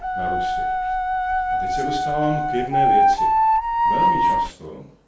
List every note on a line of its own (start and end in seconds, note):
0.00 2.69 F#5
2.70 3.15 G5
3.16 3.57 A5
3.57 4.47 A#5